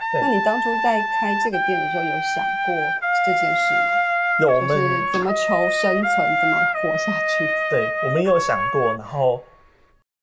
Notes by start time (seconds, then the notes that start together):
0.00 A5
1.52 G5
3.01 F5
4.48 C#5
5.27 D#5
6.02 F5
6.74 D#5
8.25 C#5